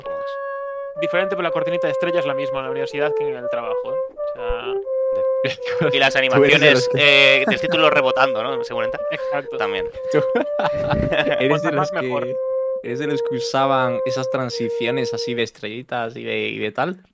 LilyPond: \new Staff \with { instrumentName = "horn" } { \time 4/4 \tempo 4 = 124 cis''2 d''4 c''4~ | c''4. ais'8 a'4 d''8 b'8 | c''8 d''8 b'8 g'8 c''4. b'8~ | b'8 c''4 b'4 d''4 c''8~ |
c''4. ais'8 c''8 d''8 c''8 ais'8~ | ais'8 c''4 d''2~ d''8~ | d''4 c''4. ais'4. | c''2 ais'2 | }